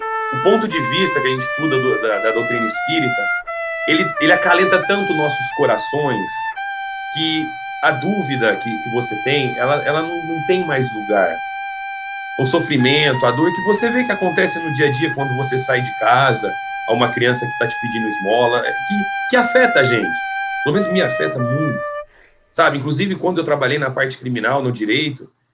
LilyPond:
\new Staff \with { instrumentName = "trumpet" } { \time 4/4 \tempo 4 = 87 a'4 c''4 d''4 e''4 | f''4 e''4 d''4 g''4 | a''4. g''2~ g''8~ | g''1~ |
g''2~ g''8 gis''8 ais''4 | gis''2 g''2~ | g''4 gis''2 g''4 | f''4 g''4 dis''4 d''4 | }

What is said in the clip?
o ponto de vista que a gente estuda do, da, da, doutrina espírita, ele, ele acalenta tanto nossos corações que a dúvida que, que você tem, ela, ela não, não tem mais lugar. O sofrimento, a dor que você vê que acontece no dia a dia quando você sai de casa, a uma criança que está te pedindo esmola, é, que, que afeta a gente. Pelo menos me afeta muito. Sabe? Inclusive, quando eu trabalhei na parte criminal, no direito,